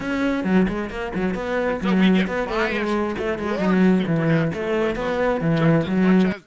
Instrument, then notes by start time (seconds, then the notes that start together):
cello
0.00 C#4
0.44 F#3
0.68 G#3
0.90 A#3
1.14 F#3
1.34 B3
1.81 F#3
2.27 B3
2.49 A3
2.70 G#3
3.18 A3
3.38 G#3
3.58 F#3
4.06 E3
4.53 A3
4.95 B3
5.41 E3
5.86 F#3